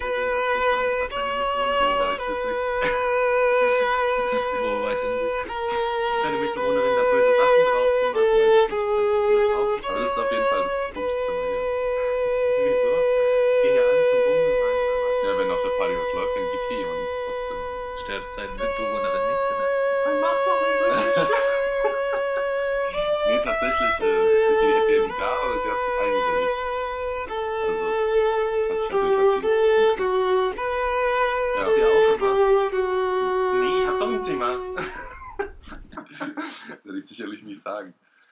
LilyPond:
\new Staff \with { instrumentName = "violin" } { \time 4/4 \tempo 4 = 55 b'4 cis''4 b'2~ | b'4 ais'4 b'4. a'8 | gis'4 cis''4 b'2~ | b'1~ |
b'4 cis''2.~ | cis''4 d''8 e''8 a'4 b'4~ | b'4 a'4. g'8 a'8 fis'8 | b'4 a'8 g'8 fis'2 | }